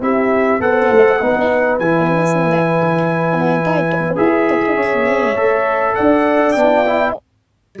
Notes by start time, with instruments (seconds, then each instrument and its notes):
0.00 tuba C4, trombone E4, horn G4, trumpet E5
0.60 tuba B3, trombone A4, horn C5, trumpet F#5
0.92 tuba A3
1.21 tuba B3, trombone D#4, horn B4
1.79 tuba E3, trombone E4, trumpet G#5
4.15 tuba E4, trombone G#4, trumpet E5
4.75 tuba C#4, horn C#5
5.35 tuba A3, trombone A4
5.95 tuba D4, horn D5, trumpet F#5
6.51 tuba B3, trombone D4, trumpet G5
6.86 trombone E4